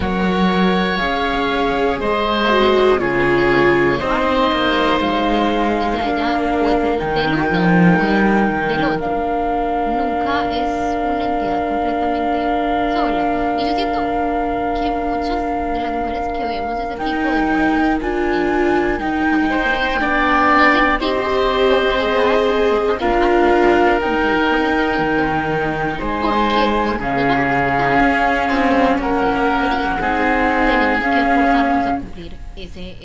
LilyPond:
<<
  \new Staff \with { instrumentName = "flute" } { \time 4/4 \tempo 4 = 60 fis''4 f''4 dis''4 cis''4 | dis''4 f''2 g''4~ | g''4 f''2.~ | f''1~ |
f''4 g''4 gis''4 g''4~ | g''4 dis''2 f''4 | g''2 gis''4 f''4~ | f''4 fis''2 f''4 | }
  \new Staff \with { instrumentName = "oboe" } { \time 4/4 cis''2 c''4 gis'4 | c''2 ais'2~ | ais'1~ | ais'1~ |
ais'2.~ ais'8 c''8 | d''4 c''2 ais'4~ | ais'2 c''4 gis'4~ | gis'4 ais'4 gis'2 | }
  \new Staff \with { instrumentName = "viola" } { \time 4/4 ais'4 gis'4. fis'8 f'4 | dis'2 d'4 dis'4~ | dis'4 d'2.~ | d'1~ |
d'4 dis'4 f'4 dis'4 | d'4 g'4 gis'4 f'4 | dis'2. cis'4~ | cis'2 dis'4 cis'4 | }
  \new Staff \with { instrumentName = "cello" } { \time 4/4 fis4 cis'4 gis4 cis4 | c'8 ais8 gis4 ais4 dis8 f8 | g8 dis8 ais2.~ | ais1~ |
ais4 dis'4 d'4 dis'4 | b4 c'2 d'4 | dis'4 dis4 gis4 cis4 | cis'8 c'8 ais4 c'4 cis'4 | }
>>